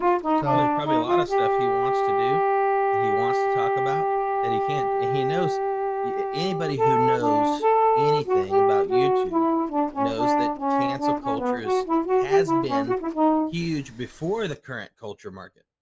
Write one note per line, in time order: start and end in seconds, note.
0.00 0.20 F4
0.22 0.43 D#4
0.43 0.84 D4
0.84 1.04 D#4
1.04 1.26 F4
1.27 6.76 G4
6.76 7.18 A4
7.18 7.60 D4
7.60 8.23 A4
8.24 8.45 F#4
8.47 8.86 G4
8.86 9.28 F#4
9.28 9.69 E4
9.69 9.90 D4
9.92 10.13 C#4
10.15 10.57 D4
10.57 10.98 C#4
10.98 11.19 D4
11.20 11.38 C#4
11.38 11.59 B3
11.63 11.84 F#4
11.84 12.05 E4
12.05 12.26 F#4
12.27 12.43 G4
12.43 12.65 E4
12.65 12.87 C#4
12.87 12.98 F#4
13.00 13.10 E4
13.13 13.55 D#4